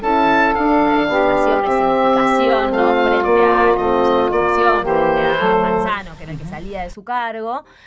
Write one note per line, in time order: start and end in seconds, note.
0.00 0.54 C#4
0.00 0.56 E4
0.00 1.07 A4
0.00 0.54 A5
0.54 1.08 D4
0.54 1.64 D4
0.54 1.62 F5
1.08 1.61 B3
1.08 2.70 G4
1.64 3.24 C4
1.64 2.70 C4
1.64 2.72 E5
2.70 3.23 A3
2.70 4.82 F4
2.70 3.23 F5
3.23 3.78 A#3
3.23 3.76 D5
3.76 4.31 A3
3.76 4.30 C4
3.76 4.30 D#5
4.30 5.37 A#3
4.30 4.85 A#3
4.30 4.85 D5
4.82 5.39 E3
4.82 5.36 G4
4.82 5.92 C5
5.37 5.93 F#3
5.37 5.91 A3
5.37 5.91 A4